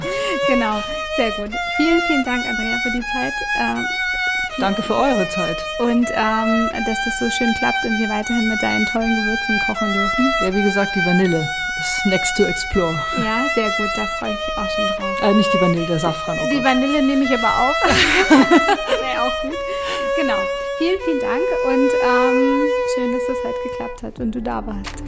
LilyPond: \new Staff \with { instrumentName = "violin" } { \time 4/4 \tempo 4 = 80 cis''4 dis''4 f''4 fis''4 | gis''4 fis''4 dis''2 | e''4 g''2 fis''4 | g''4 e''4 g''4 fis''4~ |
fis''4 e''2 dis''4 | cis''4 dis''2 e''4 | fis''8 e''8 dis''4 cis''2 | b'1 | }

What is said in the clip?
schicken. Genau. Sehr gut. Vielen, vielen Dank, Andrea, für die Zeit. Ähm, Danke für eure Zeit. Und ähm, dass das so schön klappt und wir weiterhin mit deinen tollen Gewürzen kochen dürfen. Ja, wie gesagt, die Vanille ist next to explore. Ja, sehr gut, da freue ich mich auch schon drauf. Äh, nicht die Vanille, der Safran. Oh die Gott. Vanille nehme ich aber auch. das wäre auch gut. Genau. Vielen, vielen Dank und ähm, schön, dass das heute geklappt hat und du da warst.